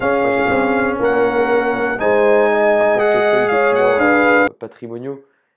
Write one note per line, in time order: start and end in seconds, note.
0.00 0.49 C#4
0.00 1.98 C#4
0.00 0.99 G#4
0.00 0.97 F5
0.50 0.99 C4
0.99 1.99 A#3
0.99 1.99 A#4
0.99 1.99 F#5
1.98 3.97 G#3
1.98 2.98 D#4
1.98 2.50 C5
1.98 2.99 G#5
2.51 3.51 D#5
2.98 4.47 G#4
2.98 3.48 F#5
3.48 4.01 C#5
3.48 3.73 F5
3.74 3.99 F#5
3.97 4.47 D4
3.97 4.47 B4
3.97 4.47 F5